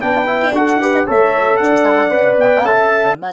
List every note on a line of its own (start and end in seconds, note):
0.00 0.52 B3
0.00 0.26 D4
0.00 0.54 B4
0.00 0.53 G5
0.26 0.52 E4
0.52 1.04 D4
0.52 0.80 F#4
0.52 0.81 A4
0.52 1.07 F#5
0.80 1.06 G4
0.80 1.06 B4
1.06 1.59 A3
1.06 2.10 A4
1.06 1.58 C#5
1.06 1.56 E5
1.56 2.11 D4
1.56 2.65 D5
1.56 2.35 F#5
2.10 2.37 C#4
2.10 2.62 B4
2.37 2.61 B3
2.37 2.65 G5
2.61 3.13 C#4
2.61 3.15 A4
2.61 3.15 E5
2.61 3.15 A5